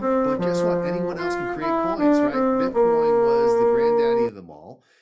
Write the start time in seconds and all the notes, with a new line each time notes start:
0.00 C4
0.38 F3
1.17 F4
1.60 E4
1.97 D4
2.31 C4
2.73 A#3